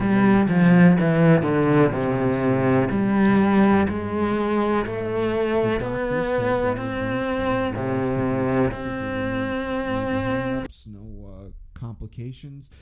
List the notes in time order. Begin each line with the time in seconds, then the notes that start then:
0.00 G3
0.48 F3
1.00 E3
1.42 D3
1.92 C3
2.90 G3
3.88 G#3
4.86 A3
5.80 B3
6.77 C4
7.75 C3
8.71 C4